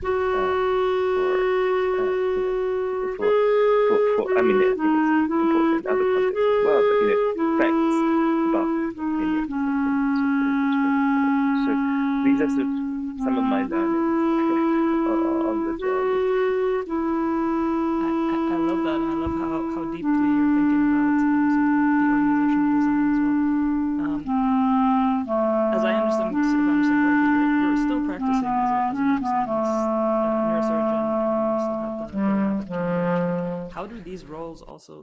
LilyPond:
\new Staff \with { instrumentName = "clarinet" } { \time 4/4 \tempo 4 = 57 fis'2. gis'4 | fis'8 dis'8 e'8 fis'8 gis'4 e'4~ | e'8 dis'8 cis'2.~ | cis'8 c'8 e'2 fis'4 |
e'2. d'4~ | d'2. c'4 | a4 d'4.~ d'16 c'16 b8 cis'16 b16 | a2~ a8 g8 f4 | }